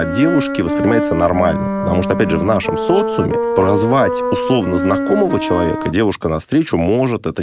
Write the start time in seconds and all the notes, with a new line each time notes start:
0.00 C#4
0.65 D4
1.31 G3
2.62 A3
3.28 A#3
3.96 B3
4.59 C#4
5.27 D#4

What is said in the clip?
от девушки воспринимается нормально. Потому что, опять же, в нашем социуме прозвать условно знакомого человека девушка навстречу может, это